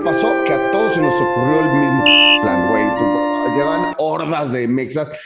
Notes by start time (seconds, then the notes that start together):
0.00 E4 G4 C5 G5
0.97 F4 A5
1.48 E4
1.98 D4 D5
2.46 C4
2.95 D4 A#5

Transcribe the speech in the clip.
pasó, que a todos se nos ocurrió el mismo plan, güey. Llevan hordas de mexas,